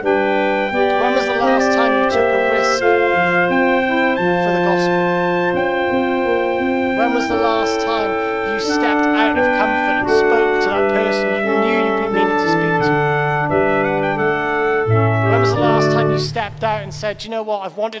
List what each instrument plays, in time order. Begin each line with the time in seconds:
0.00 tuba G3, saxophone D4, clarinet B4, trumpet G5
0.71 tuba B3, saxophone G4, clarinet D5
1.41 tuba C4, clarinet C5, trumpet D#5
1.58 trumpet D5
2.10 tuba A#3, trumpet E5
2.77 tuba A3, saxophone F4, trumpet F5
3.14 tuba F3
3.49 tuba C4, trumpet G5
3.85 saxophone E4
4.16 tuba F3, saxophone F4, trumpet A5
5.53 tuba C#4, trumpet G5
5.90 tuba C4
6.24 tuba A#3
6.58 tuba C4
6.93 saxophone E4
7.08 clarinet A#4
7.29 tuba C#4, clarinet A4
8.64 saxophone D4, tuba D4, trumpet F#5
9.33 tuba B3, clarinet B4, trumpet G5
10.02 tuba A3, clarinet F#4, trumpet F#5
10.71 tuba G3, clarinet B4, trumpet E5
11.40 saxophone C#4, clarinet A4
12.09 tuba F#3, saxophone D4, trumpet A5
12.43 tuba E3
12.79 tuba D3, trumpet F#5
13.49 tuba G3, clarinet B4, trumpet E5
13.83 trumpet F#5
14.02 trumpet G5
14.15 tuba A3, clarinet A4, trumpet F#5
14.86 tuba A2, saxophone C#4, trumpet E5
15.22 clarinet G4
15.54 tuba D3, saxophone A3, clarinet F#4, trumpet D5